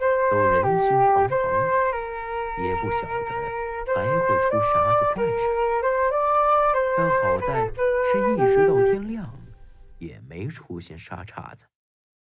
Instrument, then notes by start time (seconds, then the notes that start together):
flute
0.00 C5
0.63 G4
1.30 C5
1.92 A#4
3.86 C5
4.50 D5
5.17 A#4
5.82 C5
6.11 D5
6.74 C5
7.40 B4
7.53 A4
7.77 B4
8.36 G4